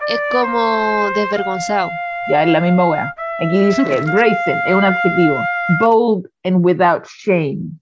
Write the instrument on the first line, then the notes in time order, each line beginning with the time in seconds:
trumpet
0.00 D5
0.43 C5
1.34 F5
3.17 E5
4.06 F5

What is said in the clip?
es como desvergonzado. Ya es la misma wea. Aquí dice brazen, es un adjetivo. Bold and without shame.